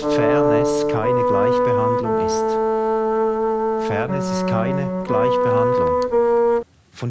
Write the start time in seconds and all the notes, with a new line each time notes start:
0.00 D3
1.01 B3
2.02 A3
4.07 F#3
5.06 B3
6.10 A#3